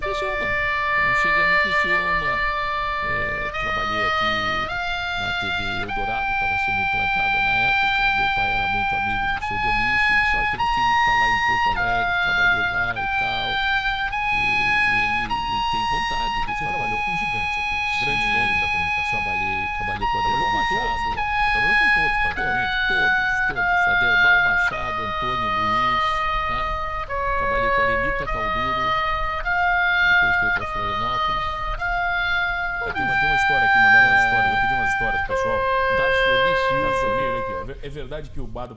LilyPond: \new Staff \with { instrumentName = "oboe" } { \time 4/4 \tempo 4 = 51 d''2. dis''4 | f''4 g''2. | gis''4 ais''4 f''4 g''4 | gis''4 ais''4 gis''2~ |
gis''4 ais''4 gis''4 fis''4 | f''4 dis''2 cis''4 | dis''4 f''4 dis''4 f''4 | g''2 c''2 | }